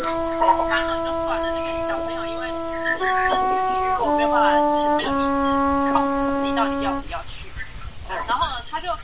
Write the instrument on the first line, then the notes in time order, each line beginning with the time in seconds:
trombone
0.00 E4
2.99 F#4
4.02 D4
5.04 C#4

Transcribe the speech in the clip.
搬了就算了那个小朋友因为就是身体很虚弱没有办法就是没有意志控制自己到底要不要去。然后呢他就